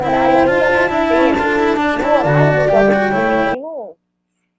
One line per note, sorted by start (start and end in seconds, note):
0.00 0.44 C4
0.00 0.46 E4
0.00 0.91 C5
0.00 0.47 G5
0.45 0.68 F4
0.45 0.89 F4
0.45 2.69 A5
0.73 0.89 E4
0.89 1.11 D4
0.89 1.33 E4
0.89 1.36 E5
1.16 1.36 C#4
1.36 2.24 D4
1.36 1.59 F4
1.36 1.80 A4
1.59 1.76 E4
1.76 1.98 D4
1.76 2.02 D5
2.02 2.24 E4
2.02 2.21 C#5
2.21 2.68 D3
2.21 2.68 F#4
2.21 3.10 D5
2.68 3.13 G3
2.68 2.90 G4
2.68 3.54 G5
2.93 3.11 F#4
3.10 3.54 A3
3.10 3.54 E4
3.10 3.54 C#5